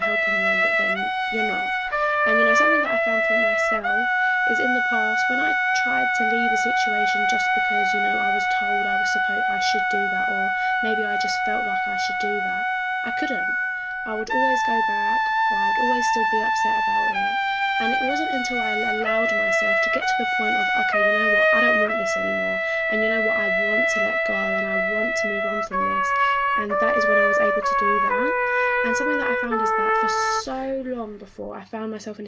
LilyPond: \new Staff \with { instrumentName = "trumpet" } { \time 4/4 \tempo 4 = 63 e''4 fis''4 d''4 e''4 | fis''1~ | fis''1~ | fis''2. a''4~ |
a''2 g''4 fis''4 | e''4 fis''4 dis''4 e''4~ | e''2. cis''4 | d''4 cis''8 b'4. a'4 | }